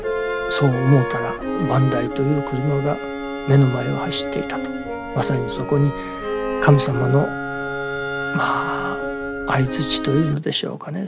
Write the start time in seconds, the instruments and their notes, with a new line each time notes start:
0.00 tuba A3, cello F4, saxophone C5, oboe F5
0.68 tuba A#3, saxophone A#4, oboe C#5
1.40 tuba C4, cello D#4, saxophone G#4, oboe D#5
2.07 tuba C#4, cello C#4, oboe F5
3.47 tuba C#3
4.16 tuba C#4
4.51 tuba C4
4.85 tuba A#3, saxophone A#4
5.19 tuba G#3
5.53 tuba F#3, oboe D#5
6.19 tuba G#3, cello C4, saxophone G#4
6.89 tuba C#3, cello C#4, oboe F5
8.99 tuba C#4
9.65 tuba C4, cello D#4, oboe D#5